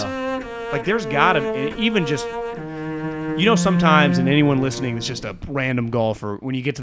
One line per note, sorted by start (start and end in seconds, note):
0.00 0.41 C4
0.41 0.84 A#3
0.85 1.71 A3
1.73 2.57 A#3
2.57 3.42 D#3
3.44 4.30 F3
4.32 5.18 A#2